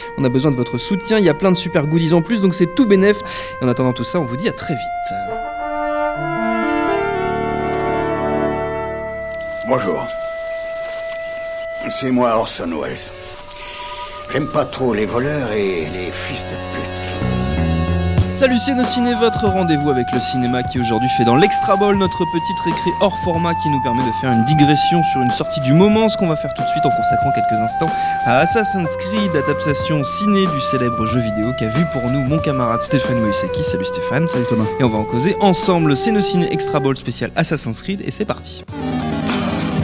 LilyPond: \new Staff \with { instrumentName = "flute" } { \time 4/4 \tempo 4 = 52 ais'2 c''2 | f''2. e''4~ | e''2~ e''8 d''4.~ | d''1 |
fis''2 g''4 ais''4 | a''4 g''4 e''4 f''4 | g''4 c''4 d''4 e''4 | d''8 c''8 b'4 a'4 g'4 | }